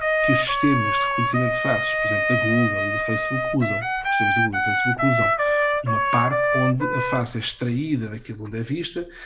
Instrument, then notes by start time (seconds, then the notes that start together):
trumpet
0.00 D#5
0.47 C#5
1.33 D#5
3.60 E5
3.81 F#5
4.04 G5
4.52 F#5
4.97 E5
5.38 D5
5.86 C#5
6.30 D5
6.80 B4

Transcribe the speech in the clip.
que os sistemas de reconhecimento de faces, por exemplo, da Google e do Facebook, usam. Os sistemas da Google e Facebook usam uma parte onde a face é extraída daquilo onde é vista,